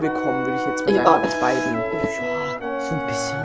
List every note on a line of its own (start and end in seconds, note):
0.00 0.86 D#4
0.00 0.87 F#4
0.00 1.73 B4
0.00 0.88 F#5
0.88 2.59 E4
0.88 1.30 E4
0.88 1.73 G#5
1.30 1.73 D#4
1.73 2.17 C#4
1.73 2.16 A4
1.73 2.59 E5
2.17 2.59 B3
2.17 2.59 B4
2.59 3.43 A#3
2.59 3.43 C#4
2.59 3.43 C#5
2.59 3.43 F#5